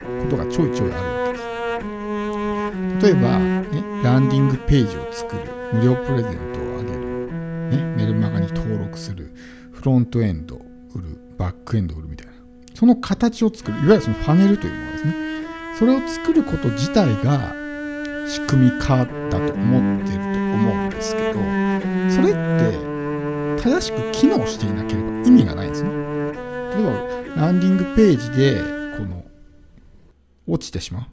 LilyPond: \new Staff \with { instrumentName = "cello" } { \time 4/4 \tempo 4 = 66 b,4 b8 ais8 gis4 fis4 | gis4 ais4 b4 b,4 | e2 b2~ | b2. e'4 |
dis'4 e'4 cis'4 d'4~ | d'4 d8 g,8 g4 a8 g8 | fis8 e8 d4 a4 a,4 | d4 b4 cis'4 d'4 | }